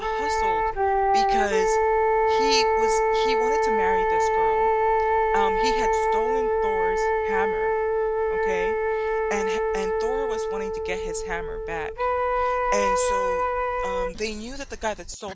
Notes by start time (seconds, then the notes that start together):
0.00 A4
0.75 G4
1.50 A4
11.96 B4